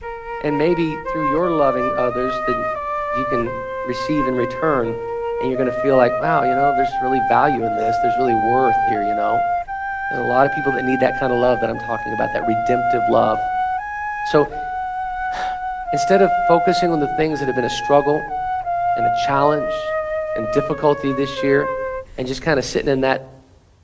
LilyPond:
\new Staff \with { instrumentName = "flute" } { \time 4/4 \tempo 4 = 87 ais'4. c''8 d''4 dis''4 | d''4 c''2 ais'4 | dis''4 f''4 g''4 f''4 | g''4 f''4 g''2~ |
g''4 gis''4 f''4 fis''4 | gis''4 fis''2 f''4~ | f''8 fis''8 gis''4. fis''8 f''4 | dis''2 cis''4 c''4 | }